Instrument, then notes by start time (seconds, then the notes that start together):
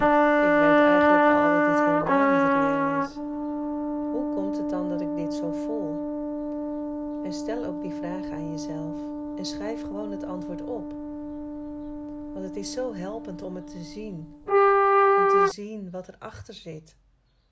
trombone
0.00 D4
2.07 C#4
3.09 D4
14.47 G4